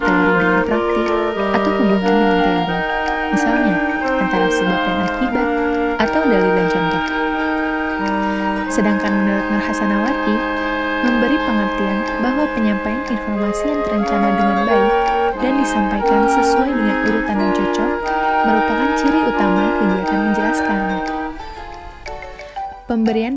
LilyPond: <<
  \new Staff \with { instrumentName = "flute" } { \time 4/4 \tempo 4 = 90 ais'8 c''8 d''4 dis''4 f''4 | g''2. f''4~ | f''4 g''2. | ais''4 gis''2.~ |
gis''1 | dis''4 f''4 g''4 gis''4 | g''4 gis''2 g''4 | gis''2 g''2 | }
  \new Staff \with { instrumentName = "oboe" } { \time 4/4 f'4 ais'2.~ | ais'2 c''2 | ais'1~ | ais'4 c''2.~ |
c''1~ | c''4 cis''2 c''4 | ais'4 gis'4 ais'2~ | ais'1 | }
  \new Staff \with { instrumentName = "clarinet" } { \time 4/4 d'8 dis'8 f'4 g'4 d'4 | dis'1 | d'4 dis'2.~ | dis'1~ |
dis'1 | gis'2 ais'4 dis'4 | cis'4 dis'4 f'4 dis'4~ | dis'4 f'4 dis'2 | }
  \new Staff \with { instrumentName = "bassoon" } { \time 4/4 ais4. a8 g4 ais4 | dis'4 d'4 c'8 ais8 gis4 | ais4 dis2 dis'4 | g4 gis2.~ |
gis1~ | gis4 cis'4 ais4 gis4 | ais4 c'4 d'4 dis'4~ | dis'4 d'4 dis'2 | }
>>